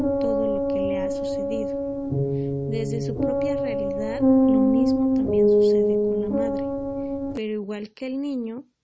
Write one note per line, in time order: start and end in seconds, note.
0.00 2.11 C#4
2.11 3.16 C#3
3.19 4.19 C#4
4.19 5.24 C4
5.27 6.30 G#3
6.30 7.35 C#4